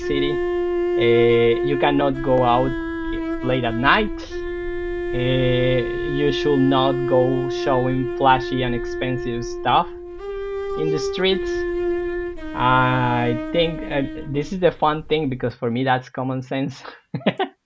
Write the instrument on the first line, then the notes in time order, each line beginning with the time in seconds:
viola
0.00 F4
2.13 E4
4.30 F4
10.19 G4
11.29 F4
12.35 D#4